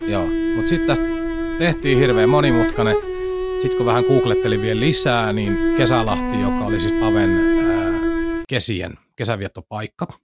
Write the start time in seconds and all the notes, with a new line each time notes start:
0.01 E4
1.83 F#4
2.42 E4
2.73 G#4
3.02 F#4
5.45 E4
6.08 B3
6.67 E4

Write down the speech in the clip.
Joo, mutta sitten tästä tehtiin hirveän monimutkainen. Sitten kun vähän googlettelin vielä lisää, niin Kesälahti, joka oli siis Paven äh, kesien kesäviettopaikka.